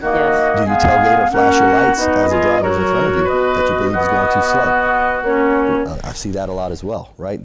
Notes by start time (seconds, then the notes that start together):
0.00 D#3 A#3 F#4 D#5
0.65 G#3 B3 G#4 F5
1.30 A#3 C#4 F#4 F#5
1.95 B3 D#4 D#5
2.29 F4 G#4
2.60 F#3 F#4 A#4 C#5
3.24 B2 B4 D#5
3.92 B3 F#4
5.22 A#3 C#4 C#5